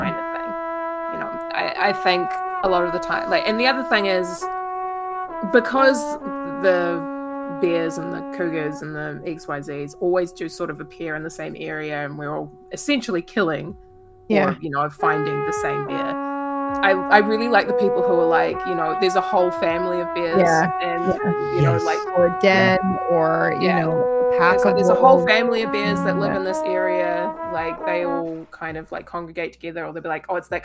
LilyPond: \new Staff \with { instrumentName = "trombone" } { \time 4/4 \tempo 4 = 68 e'2 fis'4 e'4~ | e'4 fis'4 e'8 d'8 cis'4~ | cis'2 fis'2~ | fis'1~ |
fis'4 gis'4 cis'2 | b4 fis'4 e'4 fis'4 | gis'4 fis'2 b4~ | b4 cis'4 dis'4 e'8 dis'16 cis'16 | }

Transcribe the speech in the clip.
kind of thing. You know, I, I think a lot of the time like and the other thing is because the bears and the cougars and the XYZs always do sort of appear in the same area and we're all essentially killing Yeah. or, you know, finding the same bear. I, I really like the people who are like, you know, there's a whole family of bears Yeah, and yeah. you know, Yes. like or a den or you Yeah. know a pack there's, a- of there's a whole family of bears that live in this area. Like they all kind of like congregate together, or they'll be like, "Oh, it's that